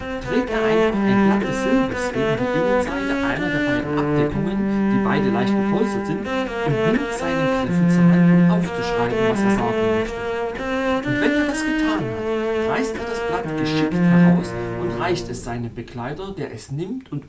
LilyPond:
\new Staff \with { instrumentName = "cello" } { \time 4/4 \tempo 4 = 125 c'8 b8 a4 g4 c'4 | b8 a8 b4 cis'4 d'4 | d4 g2.~ | g4 c'8 ais8 a8 ais8 c'4 |
f2 ais4 a8 g8 | a4 ais4 c'4 d'4 | dis'4 a2 ais4 | dis4 f4 ais,2 | }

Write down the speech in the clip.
dreht er einfach ein Blatt des Silbers gegen die Innenseite einer der beiden Abdeckungen, die beide leicht gepolstert sind, und nimmt seinen Griffel zur Hand, um aufzuschreiben, was er sagen möchte. Und wenn er das getan hat, reißt er das Blatt geschickt heraus und reicht es seinem Begleiter, der es nimmt und